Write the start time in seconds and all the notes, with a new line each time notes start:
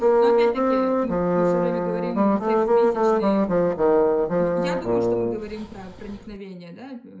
0.00 A#3
0.53 C4
1.08 F3
2.14 G3
2.39 A3
2.66 A#3
2.93 A3
3.20 G3
3.48 F3
3.76 D#3
4.28 F3
4.83 A#2